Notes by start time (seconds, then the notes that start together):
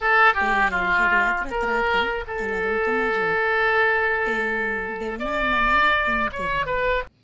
0.00 A4
0.33 G4
0.70 F4
1.50 A#4
2.27 A4
5.19 D5
6.32 C#5
6.65 B4